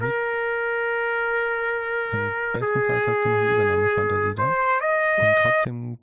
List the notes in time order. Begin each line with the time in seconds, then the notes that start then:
0.00 A#4
2.60 G#4
4.37 C5
4.80 D#5